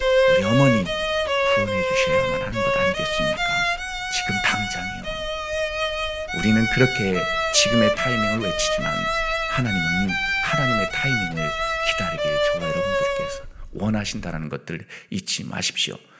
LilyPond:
\new Staff \with { instrumentName = "violin" } { \time 4/4 \tempo 4 = 143 c''4 cis''4 dis''4 cis''4 | c''2 cis''4 dis''4 | f''4 fis''2. | dis''2. fis''4~ |
fis''4 e''4 d''4 e''4 | dis''4 e''2 fis''4 | g''4 e''4 fis''4 e''4~ | e''4 d''4 cis''2 | }